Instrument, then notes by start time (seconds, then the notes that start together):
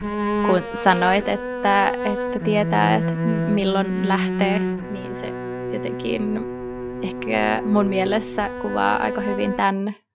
cello
0.00 G#3
0.57 A#3
1.20 B3
2.40 E3
3.59 F#3
4.80 B2
8.42 B3